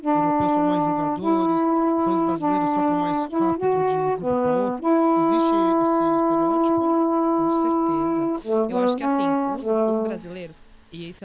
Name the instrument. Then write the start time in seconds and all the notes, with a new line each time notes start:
saxophone
0.00 D4
1.19 E4
2.38 D4
3.29 E4
3.57 F#4
4.19 B3
4.79 E4
8.42 A3
8.70 B3
8.97 C#4
9.58 A3